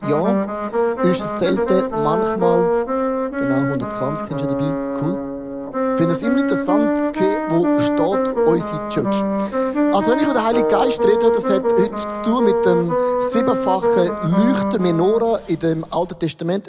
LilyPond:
\new Staff \with { instrumentName = "bassoon" } { \time 4/4 \tempo 4 = 126 gis8 g8 gis8 ais8 c'8 gis8 cis'16 ais16 c'8 | a4 ais4 c'4 cis'4 | gis4 cis2. | c'4 cis'4 d'4 dis'4 |
d'4 c'8 ais8 gis4 g4 | c'8 d'8 dis'4 dis4 ais4 | c'8 ais8 gis4 ais4 b4 | c'4 ais8 gis8 g4 gis4 | }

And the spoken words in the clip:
Ja, ist es selten, manchmal, genau, 120 sind schon dabei. Cool. Ich finde es immer interessant zu sehen, wo steht unsere Church. Also wenn ich über den Heiligen Geist rede, das hat heute zu tun mit dem siebenfachen Leuchter Menora in dem Alten Testament.